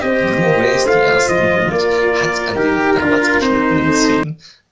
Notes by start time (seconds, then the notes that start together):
0.00 C4 G4 C5 D#5
0.42 A#3
0.85 A3 F4 F5
1.28 F3 D#5
1.69 A#3 A#4 D5
2.54 D#4 G4 A#4
3.00 D4 F4
3.40 C4 D#4 C5
3.85 A4